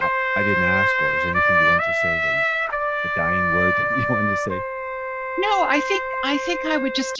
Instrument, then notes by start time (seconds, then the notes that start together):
trumpet
0.00 C5
1.34 D5
1.78 E5
2.71 D5
4.49 C5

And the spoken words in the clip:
I, I didn't ask, or is there anything you wanted to say that you, a dying word you wanted to say? No, I think I think I would just